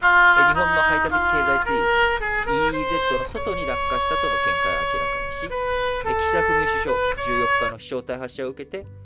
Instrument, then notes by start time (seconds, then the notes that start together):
oboe
0.01 F4
0.54 D#4
1.10 F4
1.65 A#4
2.20 G#4
2.46 A#4
2.72 C5
3.35 C#5
5.50 B4
6.04 A4
6.87 B4
7.17 C#5